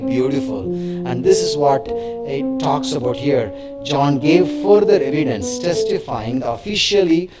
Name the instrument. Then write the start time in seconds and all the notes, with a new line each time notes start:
tuba
0.00 C4
0.62 F3
1.23 A3
1.85 A#3
2.38 C4
3.02 C#4
4.21 D4
4.80 A3
5.40 B3
5.72 A3